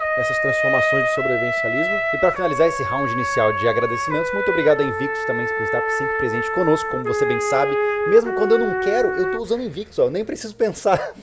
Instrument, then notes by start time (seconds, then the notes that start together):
trumpet
0.00 D#5
1.17 E5
2.35 C#5
4.10 B4
4.70 A4
7.05 G#4
8.25 F#4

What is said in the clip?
Nessas transformações do sobrevivencialismo. E para finalizar esse round inicial de agradecimentos, muito obrigado a Invictus também por estar sempre presente conosco, como você bem sabe. Mesmo quando eu não quero, eu tô usando Invictus, ó, eu nem preciso pensar.